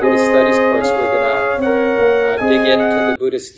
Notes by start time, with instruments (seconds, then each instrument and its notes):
0.00 tuba C4, trombone G#4, horn C5, trumpet D#5
0.79 tuba C#4, horn C#5, trumpet F5
1.57 tuba C4, trumpet F#5
1.64 trombone A#4
1.98 tuba A#3
2.37 tuba C4, trombone G#4, horn D#5, trumpet G#5
2.78 trumpet F#5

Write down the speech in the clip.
Buddhist studies course, we're going to uh, dig into the Buddhist